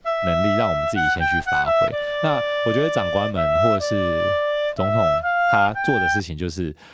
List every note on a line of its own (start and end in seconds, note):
0.04 0.94 E5
0.94 1.18 F#5
1.18 1.42 G5
1.45 1.65 F#5
1.65 1.89 E5
1.91 3.34 D5
3.34 3.79 E5
3.79 4.74 D5
4.76 5.22 E5
5.22 5.69 F5
5.74 6.20 G5